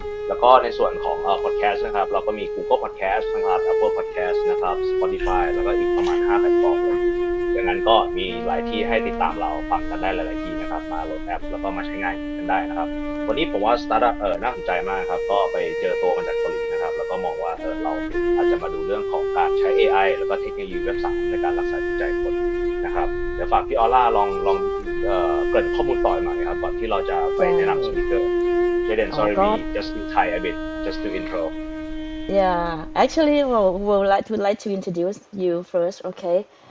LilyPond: \new Staff \with { instrumentName = "viola" } { \time 4/4 \tempo 4 = 58 gis'2. a'4 | gis'8 fis'8 f'2. | ais4 dis'2 d'4~ | d'2 ais'2~ |
ais'4 dis'8 f'8 g'2 | f'2. g'4 | f'2 g'4 f'4 | dis'1 | }